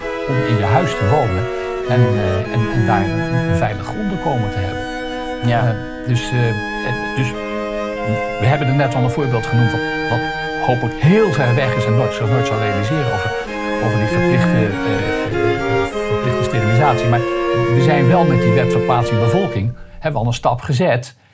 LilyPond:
<<
  \new Staff \with { instrumentName = "violin" } { \time 4/4 \tempo 4 = 98 e''2. dis''4 | gis''2 fis''2~ | fis''2 gis''2 | dis''4 f''2 g''4~ |
g''2 gis''4 dis''4 | f''4 fis''4 gis''2 | fis''4 f''4 dis''4 f''8 dis''8 | cis''4 c''2 d''4 | }
  \new Staff \with { instrumentName = "violin" } { \time 4/4 b'4 cis''2 b'4~ | b'1~ | b'1 | c''2 ais'2~ |
ais'2 c''2 | cis''2 c''2 | ais'4 gis'8 ais'8 c''2~ | c''8 ais'4. a'4 ais'4 | }
  \new Staff \with { instrumentName = "viola" } { \time 4/4 gis'2 fis'2 | e'2 dis'2~ | dis'1~ | dis'2 d'4 dis'4~ |
dis'2. gis'4~ | gis'4 ais'4 dis'4 f'8 dis'8 | cis'8 dis'8 f'8 g'8 gis'8 fis'8 f'4~ | f'1 | }
  \new Staff \with { instrumentName = "cello" } { \time 4/4 e'8 dis'8 cis'8 b8 ais4 b8 a8 | gis8 fis8 e4 b2~ | b2 gis2~ | gis2 ais4 dis4~ |
dis2 gis2 | cis'8 c'8 ais4 gis4 f4 | ais8 c'8 cis'4 gis4 a4 | ais4 f2 ais4 | }
>>